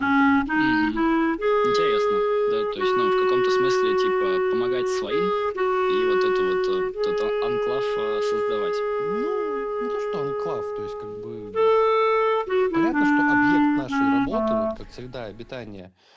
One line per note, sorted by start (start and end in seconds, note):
0.00 0.45 C#4
0.46 0.92 D#4
0.93 1.38 E4
1.38 2.77 G#4
2.77 5.07 F#4
5.07 5.53 G#4
5.54 6.91 F#4
6.91 11.53 G#4
11.53 12.46 A4
12.46 12.69 F#4
12.70 12.91 E4
12.91 13.84 D4
13.88 14.28 C#4
14.28 14.75 A3